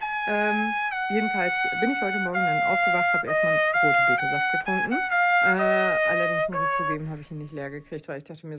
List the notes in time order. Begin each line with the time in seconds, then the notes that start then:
0.00 G#5
0.91 F#5
2.33 F5
3.26 D#5
3.73 F5
4.17 F#5
4.65 G#5
4.90 F#5
5.10 F5
5.58 D#5
6.52 C#5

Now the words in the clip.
Ähm, jedenfalls bin ich heute Morgen dann aufgewacht, habe erstmal einen rote Betesaft getrunken. Äh, allerdings muss ich zugeben, habe ich ihn nicht leer gekriegt, weil ich dachte mir